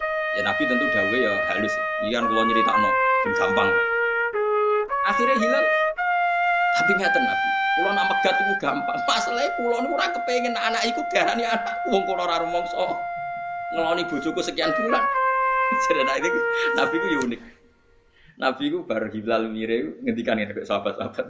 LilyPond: \new Staff \with { instrumentName = "trumpet" } { \time 4/4 \tempo 4 = 111 dis''1 | cis''4 c''4 ais'2 | gis'4 cis''4 dis''4 f''4~ | f''4 g''2. |
f''1~ | f''1~ | f''2. dis''8 cis''8 | c''2 ais'2 | }